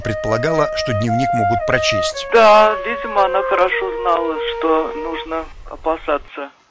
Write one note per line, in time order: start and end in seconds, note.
0.00 1.05 D#5
1.06 1.59 F5
1.59 2.11 D#5
2.12 3.16 C#5
3.16 3.68 C5
3.70 5.28 A#4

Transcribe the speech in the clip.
предполагала, что дневник могут прочесть. Да, видимо, она хорошо знала, что нужно опасаться